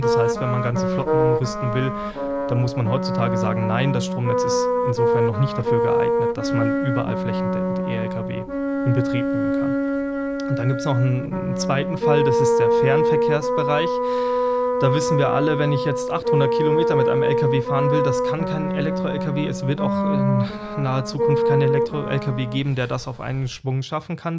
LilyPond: \new Staff \with { instrumentName = "bassoon" } { \time 4/4 \tempo 4 = 85 ais8 gis8 fis8 dis8 gis4 cis4 | fis2 b4 ais8 gis8 | ais4 cis'4 fis2 | cis'1 |
fis4 ais2 b4~ | b2. ais4~ | ais4 b4 fis2 | g4 gis4 ais4 gis4 | }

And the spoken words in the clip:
Das heißt, wenn man ganze Flotten umrüsten will, dann muss man heutzutage sagen, nein, das Stromnetz ist insofern noch nicht dafür geeignet, dass man überall flächendeckend E-Lkw in Betrieb nehmen kann. Und dann gibt es noch einen zweiten Fall, das ist der Fernverkehrsbereich. Da wissen wir alle, wenn ich jetzt 800 Kilometer mit einem LKW fahren will, das kann kein Elektro-LKW. Es wird auch in naher Zukunft kein Elektro-LKW geben, der das auf einen Schwung schaffen kann.